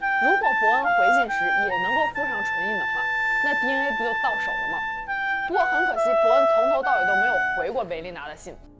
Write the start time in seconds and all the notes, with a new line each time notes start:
0.00 G5
0.42 A5
0.83 F5
1.27 G5
1.69 A#5
2.14 A5
5.07 G5
5.52 F#5
5.94 E5
6.81 F#5